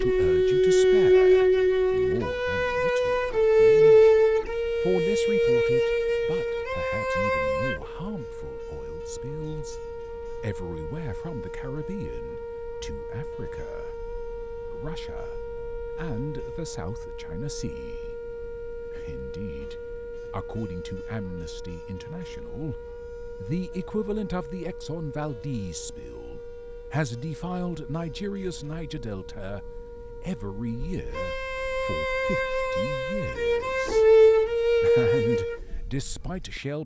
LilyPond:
\new Staff \with { instrumentName = "viola" } { \time 4/4 \tempo 4 = 54 fis'2 b'4 a'4 | ais'2 c''4 ais'4~ | ais'1~ | ais'1~ |
ais'1~ | ais'1~ | ais'1 | c''2 ais'16 c''16 a'8 ais'4 | }